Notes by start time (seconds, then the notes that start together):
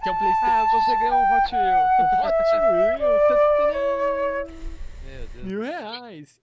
0.00 A5
1.10 G5
1.50 F#5
2.23 E5
2.99 D5
3.72 C#5